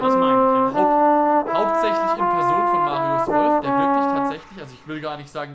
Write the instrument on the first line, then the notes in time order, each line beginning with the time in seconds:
trombone
0.00 C4
0.72 D4
1.46 E4
2.18 F4
2.91 E4
3.30 D4
3.63 C#4